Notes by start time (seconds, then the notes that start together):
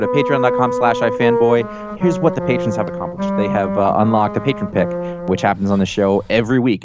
0.00 B3
1.18 A#3
1.57 G#3
1.99 F#3
2.36 F3
3.16 G3
3.95 G#3
4.72 F3